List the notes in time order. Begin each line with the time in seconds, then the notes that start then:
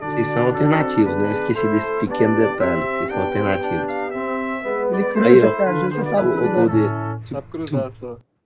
0.00 D3 D4 F#4 D5
0.53 D4 A4
0.77 C4
1.03 B3 G#4 B4
1.54 A3 E4 A4 C5
2.06 B3 D4 G4 D5
2.57 C4 E5
3.09 B3 D4 G5
3.33 C4
3.62 D4
3.88 F5
4.10 C4 E5
4.62 G#3 B3 B4
4.92 D5
5.15 A3 C4 C5
5.42 E4 A4
5.65 D3 F4 B4
5.90 B3 G#4 C5
6.04 F#4 D5
6.15 E3 E4 G#4 B4
6.43 D4
6.67 A2 C#4 E4 A4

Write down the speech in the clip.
Vocês são alternativos, né? Eu esqueci desse pequeno detalhe, que vocês são alternativos. Ele cruza, Aí, ó. cara. Ele só sabe o, o cruzar. gol dele. Sabe cruzar só.